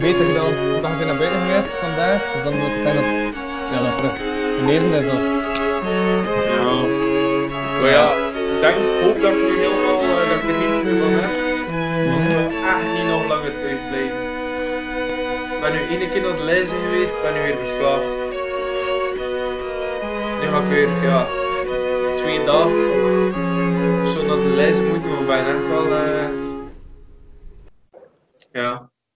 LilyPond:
<<
  \new Staff \with { instrumentName = "violin" } { \time 4/4 \tempo 4 = 72 cis''8 dis''8 f''4 fis''4 gis''4 | fis''2 e''4 dis''4 | cis''4 e''4 dis''4 cis''4 | e''4 fis''4 gis''4 a''4 |
fis''1 | dis''2 cis''4 dis''4~ | dis''4 cis''4 dis''4 b'4 | cis''8 b'8 a'4 gis'2 | }
  \new Staff \with { instrumentName = "violin" } { \time 4/4 gis'4 cis''2 c''4 | cis''4 gis'4. cis''4 c''8 | gis'4 cis''8 b'8 a'4 gis'4 | cis''8 b'8 a'8 b'4. cis''4 |
b'1~ | b'2 cis''4 b'4~ | b'4. cis''8 b'8. a'16 gis'4 | cis'4 fis'4 f'2 | }
  \new Staff \with { instrumentName = "viola" } { \time 4/4 f'8 fis'8 gis'4 ais'4 dis'4 | cis'4 dis'4 cis'8 gis'8 a'8 gis'16 fis'16 | e'4 gis'4 fis'4 e'8 dis'8 | cis'16 dis'16 e'4 dis'8 e'2 |
dis'1 | gis'4 fis'2. | gis'4. fis'4. f'8 fis'8 | gis'4 cis'2. | }
  \new Staff \with { instrumentName = "cello" } { \time 4/4 cis4 cis'8 c'8 ais4 gis4 | ais4 c'4 cis'4 fis8 gis8 | cis4. cis'4 c'8 cis'8 b8 | a8 gis8 fis8 b8 e4 a4 |
b1 | gis8 ais8 b4 ais4 b8 ais8 | gis8 fis8 f8 ais8 b4 gis8 fis8 | f4 fis4 cis2 | }
>>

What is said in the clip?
beter dan, omdat je zijn naar buiten geweest vandaag. Dus dan moet het zeggen dat, ja, dat terug genezen is of... Ja. Maar ja, ik denk, hoop dat ik nu helemaal, eh, dat ik er niets meer van heb. Want ik wil echt niet nog langer thuis blijven. Ik ben nu één keer naar de lezen geweest, ben nu weer verslaafd. Nu ga ik weer, ja, twee dagen of, of zo naar de lezen moeten, maar ben echt wel, eh, ja.